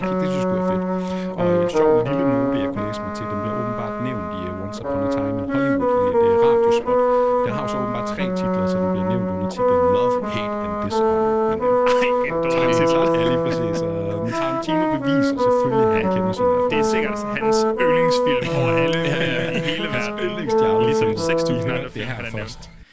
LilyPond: \new Staff \with { instrumentName = "bassoon" } { \time 4/4 \tempo 4 = 88 fis2 f8 dis8 cis4 | gis2. cis4 | cis'8 b8 ais4 b4 gis4 | fis2 b4 gis4 |
a4 b4 e2~ | e4 e'8 dis'8 cis'8 b8 a8 fis8 | b8 a8 gis8 a8 b4 e4~ | e4 gis4 a4 e4 | }